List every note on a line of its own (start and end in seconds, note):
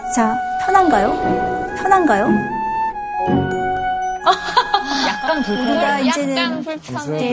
0.00 1.67 F#5
1.67 2.49 G#5
2.49 2.91 A5
2.93 3.33 G#5
3.33 4.18 F#5
4.19 5.88 G#5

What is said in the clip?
자, 편한가요? 편한가요? 약간 불편. 우리가 이제는 약간 불편해.